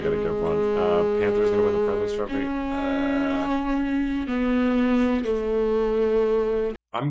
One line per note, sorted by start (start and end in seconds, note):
0.00 2.25 G#3
2.28 4.27 C#4
4.27 5.24 B3
5.24 6.74 A3